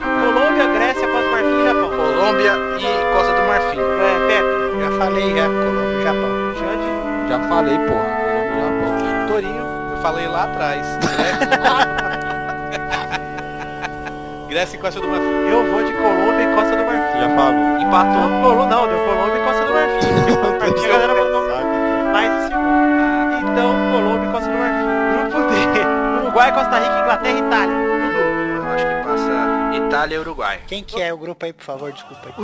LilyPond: <<
  \new Staff \with { instrumentName = "flute" } { \time 4/4 \tempo 4 = 64 c''4. d''8 dis''4 f''4 | dis''4 d''2 e''4~ | e''2 d''2~ | d''1~ |
d''4 e''4 fis''4 g''8 fis''8 | e''4 fis''4 d''4 e''4 | fis''4 e''2 d''4 | e''8 d''8 cis''4 b'4 a'4 | }
  \new Staff \with { instrumentName = "oboe" } { \time 4/4 g'4 c''8 b'8 c''4 d''4 | c''4 b'2. | a'4. g'8 fis'2~ | fis'1 |
a'2. b'4 | cis''2 b'4 a'8 g'8 | fis'4 b'4 a'8 g'8 fis'4 | e'4. a'4 gis'8 e'4 | }
  \new Staff \with { instrumentName = "clarinet" } { \time 4/4 dis'8 f'8 g'2 gis'4 | g'2. e'8 d'8~ | d'8 b8 cis'4 a2~ | a1 |
fis'4 e'4 d'2 | a'4 fis'2 e'4 | d'2 cis'4 d'8 cis'8 | b4 cis'8. d'16 e'8 b8 cis'4 | }
  \new Staff \with { instrumentName = "bassoon" } { \time 4/4 c'8 d'8 dis'8 d'8 c'4 b4 | c'4 g2 gis4 | a4 a,4 d2~ | d1 |
d'4 cis'4 d'4 g4 | a4 ais4 b4 cis'4 | d'4 g4 a4 b8 a8 | gis4 a4 e4 a4 | }
>>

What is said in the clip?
É. Colômbia, Grécia, Costa do Marfim e Japão. Colômbia e Costa do Marfim. É, Pepe, Já falei já, Colômbia e Japão. Xande, Já falei, porra. Colômbia e Japão. Torinho. Eu falei lá atrás. Grécia Grécia e Costa do Marfim. Eu vou de Colômbia e Costa do Marfim. Já falou. Não, Empatou. Colo... não, deu Colômbia e Costa do Marfim. Marfim a galera botou Saco, idiota. mais em segundo. Ah, Então, Colômbia e Costa do Marfim. Grupo D. Uruguai, Costa Rica, Inglaterra e Itália. Dudu. eu acho que passa Itália e Uruguai. Quem que é o grupo aí, por favor, desculpa aí.